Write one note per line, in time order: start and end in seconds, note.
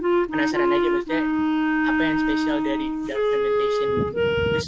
0.00 0.26 F4
0.28 0.52 D#4
0.52 1.03 F4
1.06 3.11 D#4
3.11 4.13 G#4
4.13 4.63 A#4